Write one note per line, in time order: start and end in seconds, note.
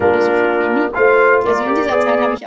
0.00 0.93 A#3
0.00 0.92 D4
0.00 0.93 F4
0.00 0.93 A#4
0.94 1.45 A3
0.94 1.66 F4
0.94 1.43 C5
0.94 1.42 F5
1.43 1.89 A#3
1.43 1.90 A#4
1.43 2.38 D5
1.66 1.89 G4
1.89 2.37 B3
1.89 2.38 G#4
1.89 2.37 D5